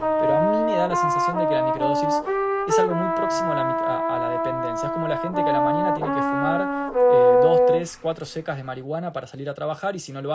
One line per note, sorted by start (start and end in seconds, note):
0.00 0.90 D#4
0.91 1.34 F4
1.34 1.78 D#4
1.78 2.23 D4
2.26 2.69 G4
2.69 2.90 A4
2.90 5.32 E4
5.32 5.99 D4
6.05 6.92 C#4
6.92 7.82 B3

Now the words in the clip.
Pero a mí me da la sensación de que la microdosis es algo muy próximo a la, dependencia. Es como la gente que a la mañana tiene que fumar eh, dos, tres, cuatro secas de marihuana para salir a trabajar y si no lo